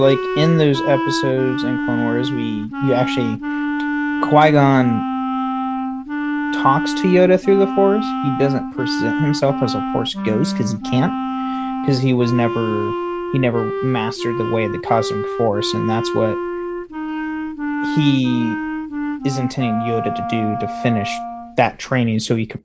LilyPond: \new Staff \with { instrumentName = "clarinet" } { \time 4/4 \tempo 4 = 89 fis'4 e'4 d'2 | cis'4 d'2 c'4~ | c'4 d'2 c'4~ | c'4 d'4 c'4 g4 |
c'2 f'2 | g'4 f'4 g'4 f'4~ | f'4 dis'4 d'4 dis'4 | d'8 c'8 ais2. | }